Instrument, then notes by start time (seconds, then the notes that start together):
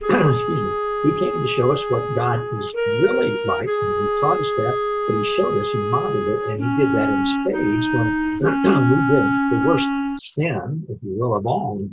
clarinet
0.01 G#4
2.74 A#4
3.64 G#4
6.58 C#4
7.51 D#4
8.41 C#4